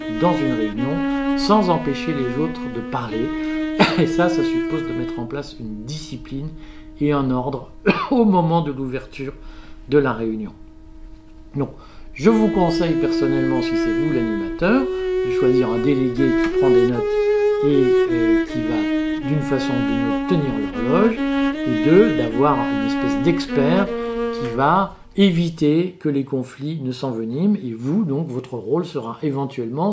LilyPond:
\new Staff \with { instrumentName = "viola" } { \time 4/4 \tempo 4 = 78 dis'4 cis'4 b2 | dis'4 e'2 dis'4~ | dis'1~ | dis'1 |
e'2. fis'4~ | fis'4 e'8 fis'8 gis'4 fis'8 e'8 | dis'4 cis'2 b8 cis'8 | dis'4 cis'4. b8 ais4 | }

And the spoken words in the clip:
dans une réunion sans empêcher les autres de parler, Et ça, ça suppose de mettre en place une discipline et un ordre au moment de l'ouverture de la réunion. Donc, je vous conseille personnellement, si c'est vous l'animateur, de choisir un délégué qui prend des notes et euh, qui va d'une façon ou d'une autre tenir l'horloge, et deux, d'avoir une espèce d'expert qui va éviter que les conflits ne s'enveniment, et vous, donc, votre rôle sera éventuellement,